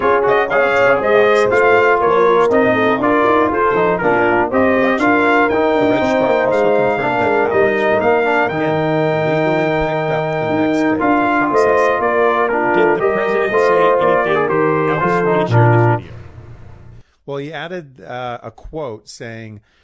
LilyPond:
<<
  \new Staff \with { instrumentName = "trumpet" } { \time 4/4 \tempo 4 = 120 cis''8 dis''8 f''4 dis''4 f''4 | cis''4 dis''4 d''4 c''4 | ais'4 dis''4 f''4 g''4~ | g''4 f''2 dis''4 |
f''4 g''2.~ | g''2 f''4 dis''4 | d''4 ais'4 dis''2 | d''4 c''2 ais'4 | }
  \new Staff \with { instrumentName = "horn" } { \time 4/4 gis'4 cis''4 c''2 | ais'4. a'8 ais'4 a'4 | f'4 c''4 ais'2 | c''2 ais'2~ |
ais'1~ | ais'2. c''4 | ais'4 f'4 ais'4 c''4~ | c''8 ais'4. a'4 f'4 | }
  \new Staff \with { instrumentName = "trombone" } { \time 4/4 f'8 fis'8 gis'2 f'4~ | f'4 dis'4 f'4. dis'8 | d'4 g'4 f'4 dis'4~ | dis'2 d'4 dis'4~ |
dis'8 d'8 dis'2.~ | dis'2 f'2~ | f'4 d'4 g'4 f'4~ | f'8 g'16 gis'16 g'4 f'8 dis'8 d'4 | }
  \new Staff \with { instrumentName = "tuba" } { \time 4/4 cis'2 gis4 a4 | ais4 c'4 d'8 dis'8 f'8 f8 | ais4 c'4 d'4 dis'8 d'8 | c'8 ais8 gis4 ais8 gis8 g4 |
ais4 dis2.~ | dis4 dis'4 d'4 a4 | ais4. a8 g4 a4 | ais4 dis4 f4 ais,4 | }
>>